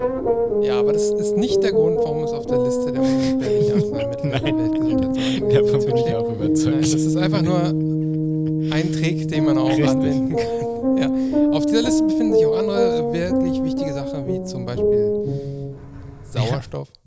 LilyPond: \new Staff \with { instrumentName = "tuba" } { \time 4/4 \tempo 4 = 122 c'8 ais8 gis2 g8 a8 | ais4 b4 c'4 gis4 | cis'4 dis'4 c'4 gis4 | ais4 dis2.~ |
dis2. dis'4 | c'4 ais4 c'4 d'4 | dis'4 a4 ais4 c'4 | cis'4 fis4 gis4 cis4 | }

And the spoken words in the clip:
Ja, aber das ist nicht der Grund, warum es auf der Liste der unentbehrlichen Arzneimittel der Nein. Weltgesundheitsorganisation Davon bin ich steht. auch überzeugt. Nein, das ist einfach nur ein Trick, den man auch Richtig. anwenden kann. Ja. Auf dieser Liste befinden sich auch andere wirklich wichtige Sachen, wie zum Beispiel Sauerstoff.